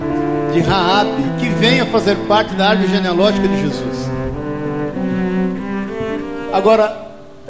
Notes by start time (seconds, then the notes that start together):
0.00 D3
0.61 A3
1.25 E3
1.85 A2
2.49 F#3
3.08 G3
3.73 C3
4.33 D3
4.93 F#3
5.58 G3
5.88 A3
6.19 A#3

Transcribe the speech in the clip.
de Raabe, que vem a fazer parte da árvore genealógica de Jesus. Agora,